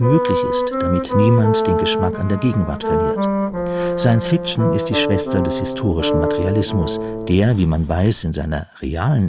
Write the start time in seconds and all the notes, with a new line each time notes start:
0.00 B3
0.69 C4
1.08 B3
1.41 A3
2.11 G#3
2.81 A3
3.15 G3
3.52 F3
4.56 E3
4.89 D3
5.23 C3
5.97 D3
6.64 A2